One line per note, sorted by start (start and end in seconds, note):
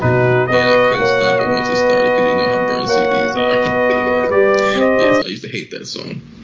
0.00 0.49 B2
0.00 0.48 D#4
0.00 0.48 F#4
0.00 0.47 B4
0.47 0.96 B3
0.47 4.30 F#4
0.47 0.96 B4
0.47 0.93 D#5
0.93 1.44 A#3
0.93 1.45 C#5
0.93 1.38 F#5
1.38 2.81 D#5
1.44 2.86 B3
1.44 2.86 B4
2.86 3.34 A#3
2.86 3.34 C#5
2.86 3.35 F#5
3.34 4.29 B3
3.34 4.77 B4
3.34 4.30 D#5
4.29 4.74 G3
4.29 5.22 G4
4.29 4.77 D5
4.74 4.98 C4
4.74 5.22 C5
4.74 5.22 D#5
5.01 5.22 D4